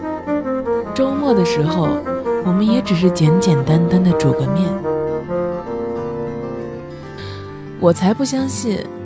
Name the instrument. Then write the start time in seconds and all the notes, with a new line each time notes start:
bassoon
0.00 D#4
0.25 D4
0.43 C4
0.64 A#3
0.83 G#3
1.25 A#3
1.63 D#4
1.81 D4
2.04 C4
2.23 A#3
2.43 G#3
2.65 G3
2.83 G#3
3.00 F3
3.24 A#3
3.64 A#2
4.08 D#3
4.44 G3
4.81 D#3
5.27 F3
5.63 A#2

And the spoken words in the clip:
周末的时候，我们也只是简简单单的煮个面。我才不相信，